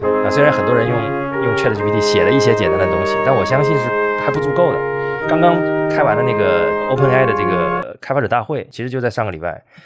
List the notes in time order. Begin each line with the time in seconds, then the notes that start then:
0.00 G#3 C4 D#4 G#4
0.83 C#3 C#4 F4
1.31 G4 A#4
1.74 G#3 D#4 G#4 C5
2.59 G3 A#4 C#5
3.48 G#3 G#4 C5
4.34 C#3 F4 A#4
5.20 D#3 D#4 G4
6.06 G#3 G#4 C5
6.95 G3 F4 C#5
7.40 F3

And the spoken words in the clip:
啊，虽然很多人用。用 Chat GPT 写了一些简单的东西，但我相信是还不足够的。刚刚开完的那个 OpenAI 的这个开发者大会，其实就在上个礼拜，